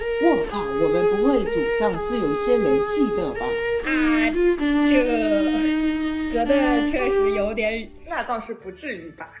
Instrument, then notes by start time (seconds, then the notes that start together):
viola
0.00 A#4
0.50 G#4
1.46 A#4
1.94 G#4
3.35 A#4
3.85 D#4
4.34 F4
4.58 D4
5.04 D#4
6.45 D4
6.98 G4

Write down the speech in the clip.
我靠，我们不会祖上是有一些联系的吧？啊，这。隔的确实有点，那倒是不至于吧？